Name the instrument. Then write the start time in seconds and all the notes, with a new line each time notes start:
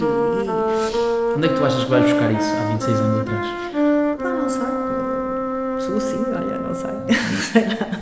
bassoon
0.00 A#3
0.46 A3
0.91 A#3
1.41 C4
1.89 D4
2.32 D#4
2.80 C4
3.25 F4
3.72 D4
4.17 C4